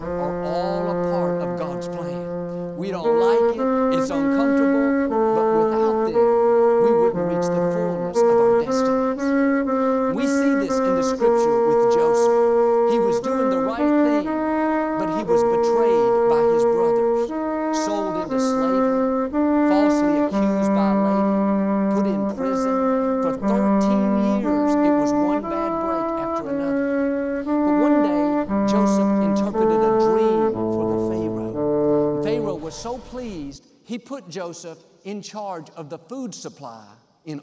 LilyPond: \new Staff \with { instrumentName = "bassoon" } { \time 4/4 \tempo 4 = 59 f2. ais8 c'8 | cis'4 a4 ais4 f4 | ais8 c'8 cis'8 c'8 cis'8 c'8 ais4~ | ais4 c'8 d'8 dis'4 ais4~ |
ais4 dis'4 c'4 d'4 | g2 c'4 g4 | d'4 e'4 cis'4 d'4 | g4 a4 a,4 d4 | }